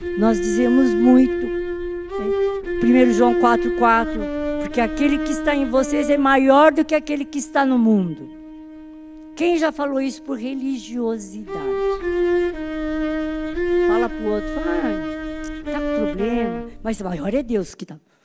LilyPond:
\new Staff \with { instrumentName = "viola" } { \time 4/4 \tempo 4 = 115 f'1 | g'4 f'2~ f'8 dis'8 | d'4 dis'2 d'4 | dis'1~ |
dis'1~ | dis'2 g'4 f'4 | dis'2 f'4 dis'4~ | dis'2 d'4 ais4 | }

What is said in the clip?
Nós dizemos muito. É, 1 João 4,4, porque aquele que está em vocês é maior do que aquele que está no mundo. Quem já falou isso por religiosidade? fala para o outro, ah, está com problema, mas maior é Deus que está.